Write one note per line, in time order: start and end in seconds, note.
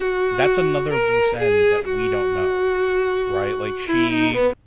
0.00 0.90 F#4
0.90 1.35 A#4
1.39 1.84 G#4
1.84 3.87 F#4
3.87 4.10 E4
4.10 4.33 D#4
4.33 4.54 B3